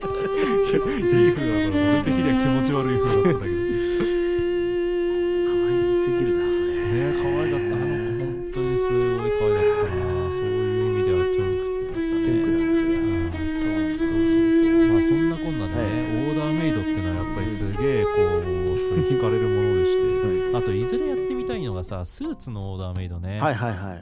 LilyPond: \new Staff \with { instrumentName = "viola" } { \time 4/4 \tempo 4 = 88 g'4. f'8 dis'8 d'8 c'4 | g'4 f'2.~ | f'1~ | f'8 fis'4 gis'4 fis'4.~ |
fis'4. e'2 dis'8~ | dis'8 e'2 dis'4.~ | dis'2 gis'4 fis'4~ | fis'1 | }